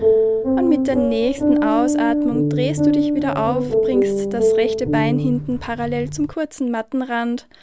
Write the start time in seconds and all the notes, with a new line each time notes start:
0.00 A3
0.44 C4
0.93 C#4
1.40 D4
2.31 D3
2.77 D4
3.23 C#4
3.46 B3
3.70 A3
3.92 G3
4.37 A3
4.85 D3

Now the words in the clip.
Und mit der nächsten Ausatmung drehst du dich wieder auf, bringst das rechte Bein hinten parallel zum kurzen Mattenrand